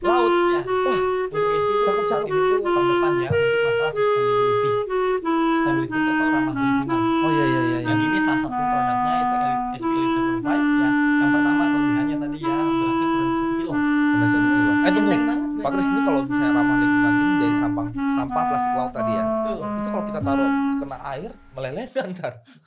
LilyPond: \new Staff \with { instrumentName = "clarinet" } { \time 4/4 \tempo 4 = 92 f'4 fis'4 gis'4. fis'8 | f'4 ais'4 gis'4. fis'8 | e'4 dis'4 cis'8 e'4. | dis'4 b2 e'4 |
d'2. e'4~ | e'4 d'2. | cis'4 d'2~ d'8 cis'8 | b4 a4 gis4 cis'4 | }